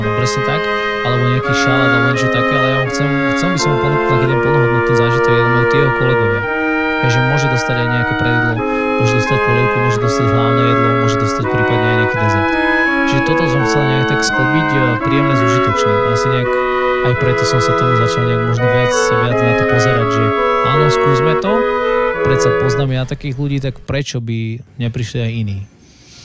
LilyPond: <<
  \new Staff \with { instrumentName = "oboe" } { \time 4/4 \tempo 4 = 84 dis''2 f''4 dis''4 | f''2 d''2~ | d''4 g''2 fis''4 | gis''2 e''2 |
fis''4 gis''2 fis''4~ | fis''4 e''2 dis''4 | e''2 fis''4 gis''8 fis''8 | e''2 dis''4 cis''4 | }
  \new Staff \with { instrumentName = "trumpet" } { \time 4/4 c''2 cis''4 dis''4 | cis''4 c''4 ais'2~ | ais'1 | gis'4 c''4 cis''2 |
b'2 cis''2 | c''4 cis''4 b'2~ | b'2 dis''8 cis''8 dis''4 | cis''2 b'2 | }
  \new Staff \with { instrumentName = "clarinet" } { \time 4/4 gis'1~ | gis'4 f'2.~ | f'4 dis'2.~ | dis'4 gis'2. |
fis'4 e'2. | dis'4 e'8 fis'8 gis'4 fis'4 | gis'2 b'8 a'8 gis'4~ | gis'4 fis'4 gis'8 a'8 gis'4 | }
  \new Staff \with { instrumentName = "bassoon" } { \time 4/4 gis2 cis'4 c'4 | cis'4 a4 ais2~ | ais4 dis'2. | c'4 gis4 cis'2 |
dis'4 e'8 dis'8 cis'8 b8 a4 | gis4 cis'4 b2 | e2 b4 c'4 | cis'8 b8 ais4 b4 e4 | }
>>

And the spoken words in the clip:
Áno, presne tak. Alebo nejaký šalát, alebo niečo také, ale ja mu chcem, chcem by som mu ponúknuť taký ten plnohodnotný zážitok, ako majú tie jeho kolegovia. Hej, že môže dostať aj nejaké predjedlo, môže dostať polievku, môže dostať hlavné jedlo, môže dostať prípadne aj nejaký dezert. Čiže toto som chcel nejak tak sklbiť e, príjemné s užitočným. Asi nejak, aj preto som sa tomu začal nejak možno viac, viac na to pozerať, že áno, skúsme to, predsa poznám ja takých ľudí, tak prečo by neprišli aj iní?